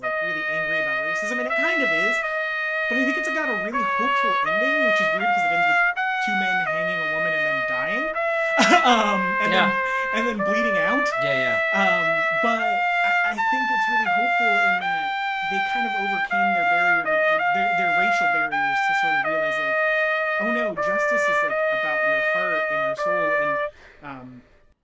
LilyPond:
\new Staff \with { instrumentName = "trumpet" } { \time 4/4 \tempo 4 = 81 dis''2 e''4 dis''4~ | dis''4 cis''4 dis''4 f''4 | fis''4 dis''2 e''4 | c''2 d''4 e''4~ |
e''4 f''4 a''4 f''4 | g''2 f''4 dis''8 f''8~ | f''4 g''4 dis''2 | d''4 dis''2 d''4 | }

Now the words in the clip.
like really angry about racism. And it kind of is, but I think it's got a really hopeful ending, which is weird because it ends with two men hanging a woman and then dying, um, and Yeah. then and then bleeding out. yeah, yeah. Um, but I, I think it's really hopeful in that they kind of overcame their barrier to their their racial barriers to sort of realize like, oh no, justice is like about your heart and your soul and um,